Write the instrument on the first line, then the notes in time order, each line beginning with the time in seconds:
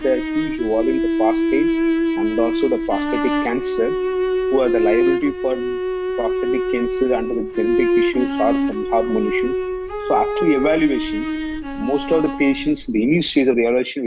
viola
0.00 D#4
0.58 E4
2.90 D4
3.47 F#4
4.64 F4
5.21 F#4
7.55 F4
8.13 C#4
8.72 F#4
9.89 G#4
10.75 D#4
11.62 C#4